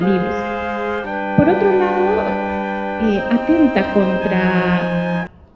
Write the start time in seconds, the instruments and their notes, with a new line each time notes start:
0.00 cello G#3, trombone G#4, clarinet C5, trumpet F5
1.03 cello G3, trombone D4, clarinet B4, trumpet G5
3.15 cello C4, trombone D#4, clarinet C5
4.21 cello F3, trumpet G#5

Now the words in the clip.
libros. Por otro lado, eh, atenta contra